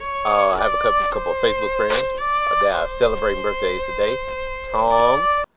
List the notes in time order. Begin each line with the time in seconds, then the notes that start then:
0.00 C#5
0.58 D5
1.11 C5
2.18 D5
2.72 C5
4.90 D5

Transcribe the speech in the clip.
uh, I have a couple, couple of Facebook friends uh, that are celebrating birthdays today. Tom,